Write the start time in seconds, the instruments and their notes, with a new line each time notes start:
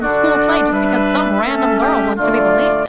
0.00 bassoon D3, clarinet D4, oboe F#4, flute D5
0.70 bassoon G3, oboe B4, flute E5
1.44 bassoon A3, clarinet C#4, oboe A4
1.80 oboe G4
2.15 bassoon D3, clarinet A3, oboe F4, flute D5